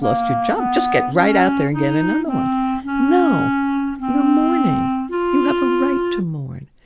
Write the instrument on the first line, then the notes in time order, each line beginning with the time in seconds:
clarinet
0.00 A#3
0.56 B3
1.13 C#4
1.71 D#4
2.25 C4
2.84 C#4
3.99 C4
5.09 F4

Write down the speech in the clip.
lost your job, just get right out there and get another one. No, you're mourning. You have a right to mourn.